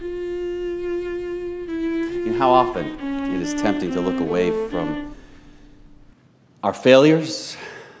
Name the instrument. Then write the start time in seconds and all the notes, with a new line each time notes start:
viola
0.00 F4
1.68 E4
2.10 F4
2.75 D#4
2.99 C#4
3.42 D4
3.87 C4
4.26 A3
4.70 D4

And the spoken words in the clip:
You know, how often it is tempting to look away from our failures,